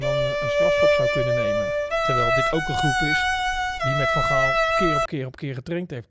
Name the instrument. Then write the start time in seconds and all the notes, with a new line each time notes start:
violin
0.01 D5
1.90 E5
2.53 F#5
3.79 E5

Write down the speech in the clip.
dan een, strafschop zou kunnen nemen. Terwijl dit ook een groep is die met Van Gaal keer op keer op keer getraind heeft.